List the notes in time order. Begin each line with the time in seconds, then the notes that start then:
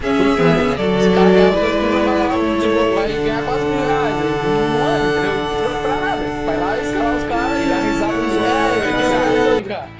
0.01 C#4 G#4 E5
0.37 E3 B3
0.61 C#4
0.76 F#3 F#4 A4 D5
1.52 G#3 E4 B4
2.29 A3 A4 C#5
3.06 D3 D4 F#5
6.53 D4
7.31 C#4 E4 A5
8.07 A3 C#5 F#5
8.82 B3 D#4 B4
9.25 A4